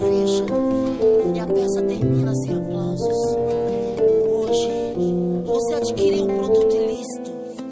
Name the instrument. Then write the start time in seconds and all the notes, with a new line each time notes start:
tuba
0.00 G3
0.49 C4
0.99 A3
1.22 F3
1.47 G3
2.01 C3
2.49 F3
3.00 A#3
3.97 A3
4.47 A#3
4.95 F3
5.47 A#3
5.97 G3
6.46 A3